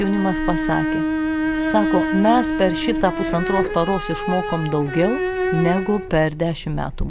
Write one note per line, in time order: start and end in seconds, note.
0.00 3.03 D#4
3.04 3.34 E4
3.35 3.65 F#4
3.65 4.86 G#4
4.86 6.07 F#4